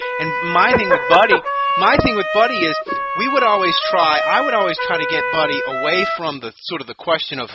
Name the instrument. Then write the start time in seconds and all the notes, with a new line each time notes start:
trumpet
0.00 B4
1.44 C#5
1.90 D#5
2.87 C#5
3.80 D#5
4.77 B4
5.69 E5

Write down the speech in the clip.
And my thing with Buddy, my thing with Buddy is we would always try. I would always try to get Buddy away from the sort of the question of